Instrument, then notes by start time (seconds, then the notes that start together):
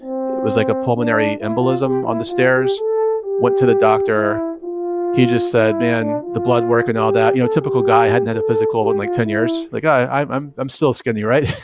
horn
0.00 C4
0.95 D4
1.40 E4
1.59 F4
1.84 G4
2.03 E4
2.27 F4
2.55 G4
2.77 A4
3.22 G4
4.12 E4
4.62 F4
5.53 E4
5.99 D4
6.21 F4
6.94 G4
7.40 A4
7.59 G4
8.30 A4
8.80 G4
9.01 F4
9.23 E4